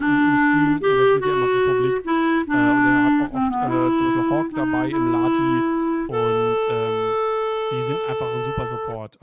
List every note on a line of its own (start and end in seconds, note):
0.00 0.80 D4
0.80 1.19 G4
1.19 2.01 F#4
2.04 2.45 E4
2.46 3.28 D4
3.30 3.49 C4
3.49 3.68 B3
3.68 4.50 E4
4.50 4.89 D#4
4.89 6.09 E4
6.09 8.95 A4